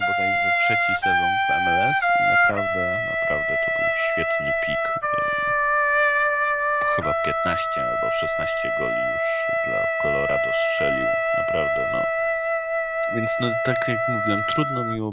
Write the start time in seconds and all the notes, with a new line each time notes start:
0.00 F5
1.01 G5
2.01 F5
2.55 E5
5.01 D5
7.01 E5